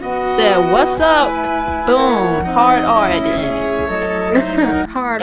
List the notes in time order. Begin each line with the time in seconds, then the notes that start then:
0.00 B3 F#4 D#5 F#5
0.95 E4 B4 G#5
1.01 E4
1.94 A#3 C#5 F#5
2.43 C4 D#4 D#5
2.92 C#4 E4 E5
3.39 G#4 C#5
3.87 F#3 A4 D#5
4.34 D#4 C5 E5
4.60 A#4 F#5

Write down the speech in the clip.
said, "What's up?" Boom, hard R at the end hard.